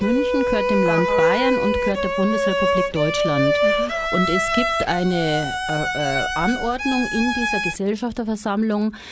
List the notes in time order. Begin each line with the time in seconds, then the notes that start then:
0.00 B4
1.94 C#5
2.95 D5
3.88 E5
4.87 F#5
6.78 G#5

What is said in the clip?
München, gehört dem Land Bayern und gehört der Bundesrepublik Deutschland. Und es gibt eine äh, äh, Anordnung in dieser Gesellschafterversammlung,